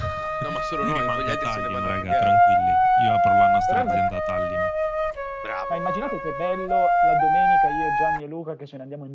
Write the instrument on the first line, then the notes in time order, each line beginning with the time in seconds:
flute
0.00 D#5
2.07 F5
2.58 F#5
3.08 F5
3.58 F#5
3.85 F5
4.11 D#5
5.15 C#5
6.68 F5
7.18 G5
7.66 G#5